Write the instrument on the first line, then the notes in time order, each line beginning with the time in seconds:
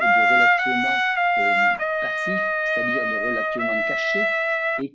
trumpet
0.00 F5
0.58 F#5
1.16 F5
1.79 D#5
3.58 E5